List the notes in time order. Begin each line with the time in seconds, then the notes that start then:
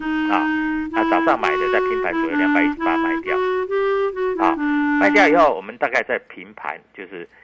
0.00 D#4
0.90 E4
1.39 F#4
2.08 E4
2.29 D4
2.76 E4
3.23 F#4
3.67 G4
4.12 F#4
4.35 E4
4.56 D4